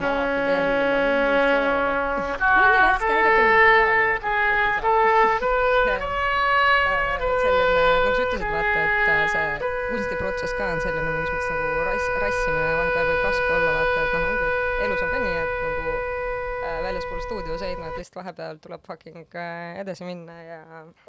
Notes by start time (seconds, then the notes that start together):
0.00 C#4
2.39 F#4
3.00 A4
4.22 G#4
4.82 A4
5.40 B4
5.99 C#5
7.19 B4
8.40 G#4
9.60 B4